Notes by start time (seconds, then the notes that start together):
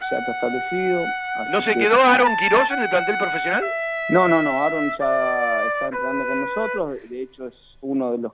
0.00 F#5
2.03 G5
2.25 A5
2.70 F#5
3.61 E5
5.00 D5
5.92 B4